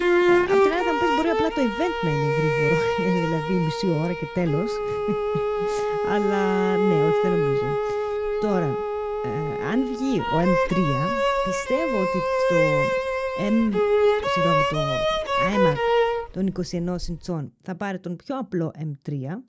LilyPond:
\new Staff \with { instrumentName = "violin" } { \time 4/4 \tempo 4 = 118 f'4 g'8 ais'4 a'8 ais'4~ | ais'1~ | ais'8. gis'2.~ gis'16~ | gis'1~ |
gis'1 | ais'8 c''8 cis''2 c''4~ | c''2. gis'4 | cis''4 dis''4 cis''8 b'8 ais'4 | }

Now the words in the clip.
Ε, απ' την άλλη θα μου πεις μπορεί απλά το event να είναι γρήγορο, δηλαδή μισή ώρα και τέλος. Αλλά ναι, όχι δεν νομίζω. Τώρα, ε, αν βγει ο M3, πιστεύω ότι το M, συγγνώμη, το iMac των 21 inch θα πάρει τον πιο απλό M3